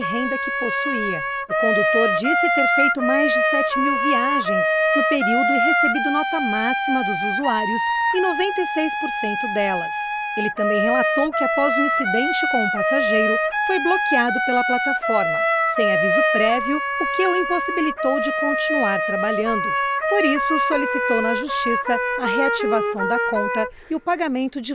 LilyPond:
\new Staff \with { instrumentName = "trumpet" } { \time 4/4 \tempo 4 = 81 cis''2 dis''4 f''4 | dis''4 cis''4 dis''4 f''4 | g''2 ais''4 gis''4~ | gis''2~ gis''16 dis''4 e''8.~ |
e''16 fis''4 dis''4 gis''4 fis''8.~ | fis''16 e''4 dis''4 cis''4.~ cis''16~ | cis''16 dis''2 cis''8. dis''8 cis''8 | b'4 cis''8 b'8 ais'8 gis'8 ais'8 b'8 | }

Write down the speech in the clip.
renda que possuía. O condutor disse ter feito mais de 7 mil viagens no período e recebido nota máxima dos usuários em 96% delas. Ele também relatou que, após um incidente com um passageiro, foi bloqueado pela plataforma, sem aviso prévio, o que o impossibilitou de continuar trabalhando. Por isso, solicitou na Justiça a reativação da conta e o pagamento de